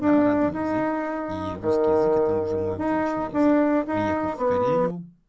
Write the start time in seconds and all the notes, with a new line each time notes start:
0.00 D4
0.52 D#4
1.61 D#3
2.77 D#4
3.32 D4
3.86 D#4
4.37 B3